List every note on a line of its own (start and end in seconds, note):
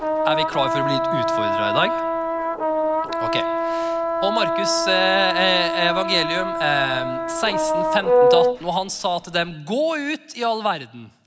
0.00 0.51 D#4
0.51 2.58 E4
2.59 3.08 D#4
3.08 7.47 E4
7.50 8.02 D#4
8.02 8.54 B3